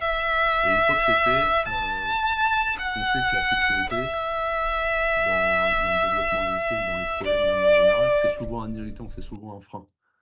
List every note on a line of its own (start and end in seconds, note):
0.00 1.65 E5
1.65 2.76 A5
2.78 3.89 F#5
3.90 7.23 E5
7.25 8.36 D5